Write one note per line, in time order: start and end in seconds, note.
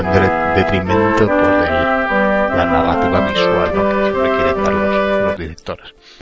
0.00 0.84 E3
0.00 0.82 B3
0.00 0.84 G#4
0.00 0.85 E5
0.84 1.25 A3
0.84 1.26 E4
0.84 1.25 A4
0.84 1.26 C5
1.25 1.66 B3
1.25 1.67 D4
1.25 2.90 G4
1.25 1.67 D5
1.67 2.07 C4
1.67 2.08 C4
1.67 2.08 E5
2.07 2.47 G3
2.07 2.48 B3
2.07 2.49 D5
2.47 3.30 C4
2.47 2.67 C4
2.47 2.90 E5
2.67 2.87 B3
2.90 3.11 A3
2.90 3.72 C5
2.90 3.10 F5
3.10 3.33 G3
3.10 3.30 E5
3.33 3.72 F3
3.33 3.70 A4
3.33 4.15 D5
3.70 4.13 G3
3.70 5.35 G4
3.70 4.13 B4
4.13 4.54 C4
4.13 4.54 C5
4.13 4.54 E5
4.54 5.37 G3
4.54 5.37 B4
4.54 5.36 D5